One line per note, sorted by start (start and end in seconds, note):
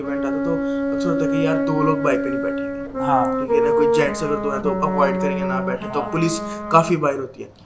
0.00 2.88 C#4
2.93 3.47 C4
3.47 4.05 A#3
4.05 4.62 G#3
4.62 5.77 F#3
5.80 6.93 G#3